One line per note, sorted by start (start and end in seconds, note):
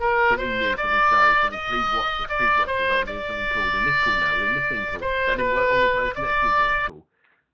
0.00 0.37 A#4
0.37 0.76 C5
0.77 1.51 D5
1.51 2.28 D#5
2.28 2.66 D5
2.66 3.05 C5
3.06 4.98 D5
5.00 5.37 C5
5.37 6.14 B4
6.15 6.90 D5